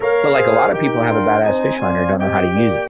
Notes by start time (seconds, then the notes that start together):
0.00 A#3 A#4 C#5 F5
0.34 G#4 C5
0.70 D#4 G4 A#4 G5
1.08 D4 F4
1.42 C4 D#4 C5 G#5
1.80 F4 D5
2.16 G4 D#5 G5
2.54 A#3 D5